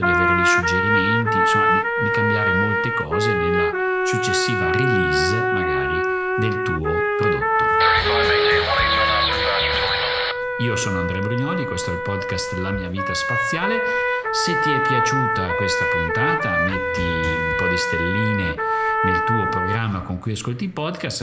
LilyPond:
\new Staff \with { instrumentName = "trumpet" } { \time 4/4 \tempo 4 = 97 f'4 ais'4 a'4 ais'4~ | ais'4 gis'4 fis'2~ | fis'2. gis'4 | a'4 gis'4 cis''4 b'4~ |
b'1~ | b'4 cis''4 b'4 a'4~ | a'4 b'4 a'8 d''8 b'4~ | b'2 a'2 | }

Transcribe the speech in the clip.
di avere dei suggerimenti, insomma di, di cambiare molte cose nella successiva release magari del tuo prodotto. 35, io sono Andrea Brugnoli, questo è il podcast La mia vita spaziale. Se ti è piaciuta questa puntata, metti un po' di stelline nel tuo programma con cui ascolti il podcast